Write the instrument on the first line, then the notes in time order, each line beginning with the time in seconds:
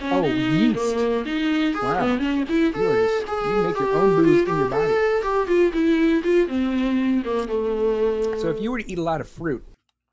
viola
0.00 C#4
0.23 D#4
0.75 A#3
1.25 D#4
1.74 G#4
1.98 B3
2.19 C#4
2.48 E4
2.73 A4
3.27 G#4
3.74 G4
4.24 F4
4.46 G4
4.72 A4
5.22 G4
5.47 F4
5.72 E4
6.23 F4
6.48 C4
7.24 A#3
7.48 A3